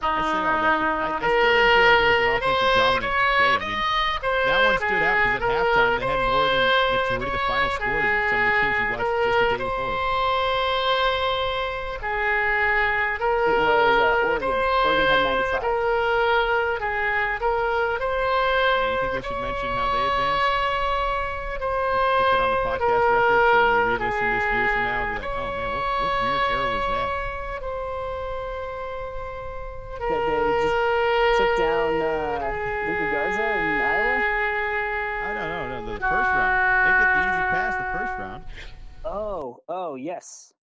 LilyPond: \new Staff \with { instrumentName = "oboe" } { \time 4/4 \tempo 4 = 50 dis'4 ais'4 c''8 cis''8 dis''8 c''8 | gis'8 ais'8 c''4 cis''8 gis'4 ais'8 | c''2 gis'4 ais'4 | c''4 ais'4 gis'8 ais'8 c''4 |
cis''2 c''4 ais'4 | gis'4 cis''2 c''4~ | c''4 ais'2 gis'4~ | gis'2 fis'2 | }